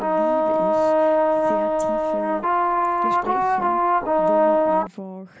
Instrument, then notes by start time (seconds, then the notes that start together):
trombone
0.00 D#4
2.43 F4
3.25 F#4
3.61 F4
4.05 D#4